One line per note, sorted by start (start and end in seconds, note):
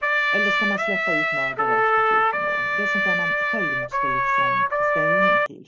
0.01 0.77 D5
0.77 1.55 E5
1.57 2.32 A4
2.32 3.88 D5
3.91 4.69 C#5
4.70 5.46 D5